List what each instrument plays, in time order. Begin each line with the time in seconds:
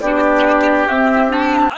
0.00 bassoon B3, clarinet D4, oboe G4, flute D5
0.87 bassoon C4, clarinet C4, flute E5
1.28 clarinet D4, flute A5